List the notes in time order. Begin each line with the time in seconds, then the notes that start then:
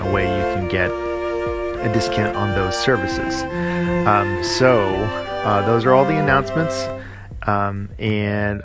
0.00 A3 F4 C5 F5
0.58 A#3 A#4 D5
1.76 A3 C5 F5
2.32 A#3 D5 G5
2.91 C4 E4 C5
3.48 F3 F4 A5
4.08 F4
4.39 E4
4.65 D4 D5
4.97 C4
5.23 B3 G4 G5
5.82 G3 C5 F5
6.13 B4
6.41 C4 C5 E5